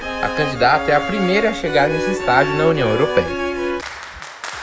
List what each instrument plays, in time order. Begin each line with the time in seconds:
0.00 cello C4, viola G#4, violin D#5 G#5
0.54 cello C#4, violin C#5 F5
1.62 cello D4, viola F#4, violin B4 F#5
1.89 violin G#5
2.16 violin C#5 A5
2.22 cello C#4
2.74 cello B3, violin D5 G#5
3.26 cello C#4, viola F4, violin C#5
3.55 violin B4